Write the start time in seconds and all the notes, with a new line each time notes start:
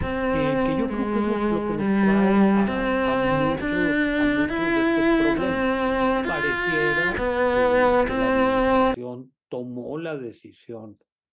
0.02 C4
0.89 G#3
1.79 G3
2.67 C4
3.60 D4
4.49 E4
5.36 C4
6.24 F4
7.17 B3
8.08 C4